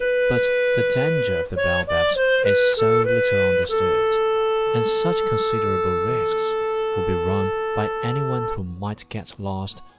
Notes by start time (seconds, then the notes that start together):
0.00 B4
1.55 C#5
1.86 D5
2.16 C5
2.44 B4
2.77 A4
3.05 B4
3.68 A4